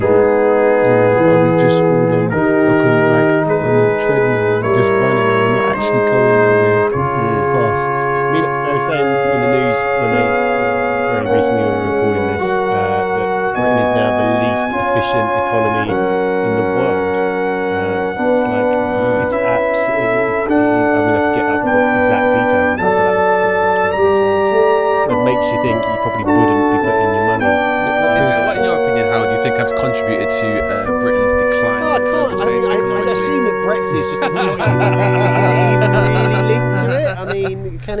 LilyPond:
<<
  \new Staff \with { instrumentName = "trumpet" } { \time 4/4 \tempo 4 = 52 gis'2 ais'4 b'4 | cis''4 c''4 cis''4.~ cis''16 f''16~ | f''4.~ f''16 fis''2 gis''16~ | gis''4.~ gis''16 fis''2~ fis''16~ |
fis''8. e''4 fis''4 g''4 a''16~ | a''8. ais''4 b''4 a''4 g''16~ | g''8. fis''4 e''4 d''4~ d''16 | cis''2 b'2 | }
  \new Staff \with { instrumentName = "horn" } { \time 4/4 dis'4 gis'4 g'4 gis'4 | ais'4 gis'2~ gis'8. cis''16~ | cis''2~ cis''8 b'16 ais'4 dis''16~ | dis''8. cis''4 ais'2 b'16~ |
b'4~ b'16 a'4. b'4 d''16~ | d''2~ d''8. a'4 d''16~ | d''8. cis''2 b'4~ b'16 | ais'2 fis'2 | }
  \new Staff \with { instrumentName = "trombone" } { \time 4/4 b2 dis'2 | e'4 dis'4 f'4.~ f'16 gis'16~ | gis'4.~ gis'16 cis'4 fis'4~ fis'16~ | fis'8. f'4 cis'2 d'16~ |
d'8. e'4 d'2 a'16~ | a'8. g'4 d'8 e'8 fis'8 e'8 d'16~ | d'16 e'8 fis'2.~ fis'16~ | fis'2 d'2 | }
  \new Staff \with { instrumentName = "tuba" } { \time 4/4 gis4 e4 dis4 gis4 | g4 gis4 cis2 | cis'8. b4 ais8 gis8 fis4 b16~ | b8. cis'4 fis2 b16~ |
b8. cis'4 d'4 b4 fis16~ | fis8. g8 a8 b8 cis'8 d'8 cis'8 b16~ | b8. ais2 b4~ b16 | fis2 b,2 | }
>>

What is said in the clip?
Mm. You know, are we just all on a com- like on a treadmill and we're just running and we're not actually going nowhere Mm. fast? I mean, they were saying in the news when they uh, very recently when we were recording this uh, that Britain is now the least efficient economy in the world. Uh, it's like Mm. it's apps. It, it, it, I mean, I could get up the exact details of that, but that was pretty much what it, they were saying. Which kind of makes you think you probably wouldn't be putting your money. What, what, in, what, in your opinion, how do you think has contributed to uh, Britain's decline Oh, I can't. I mean, I, I assume that Brexit is just not even really. Is it even really linked to it? I mean, can